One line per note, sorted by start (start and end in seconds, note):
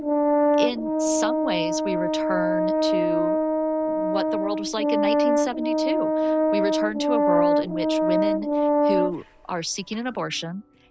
0.00 0.73 D4
0.75 4.77 D#4
4.77 5.50 D4
5.52 6.93 D#4
6.93 7.66 D4
7.69 8.40 D#4
8.40 9.14 D4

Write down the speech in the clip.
In some ways, we return to what the world was like in 1972. We return to a world in which women who are seeking an abortion